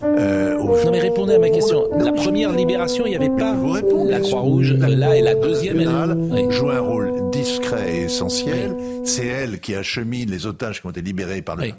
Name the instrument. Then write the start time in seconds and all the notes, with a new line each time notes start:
tuba
0.01 D4
0.65 A#3
1.26 A3
1.91 D4
2.51 B3
3.17 C4
3.81 G3
4.41 C3
5.02 A3
5.70 E3
6.29 B3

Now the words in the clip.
Euh, non mais répondez à ma question. la première libération, il n'y avait pas la Croix-Rouge. Là et la deuxième, elle joue un rôle discret et essentiel. C'est elle qui achemine les otages qui ont été libérés par le Hamas.